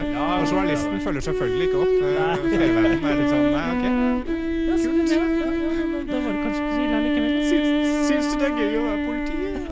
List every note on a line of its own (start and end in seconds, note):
0.00 1.20 D4
1.24 2.42 F#4
2.42 3.01 E4
3.01 3.62 D4
3.63 4.23 B3
4.27 6.06 E4
6.06 9.70 D4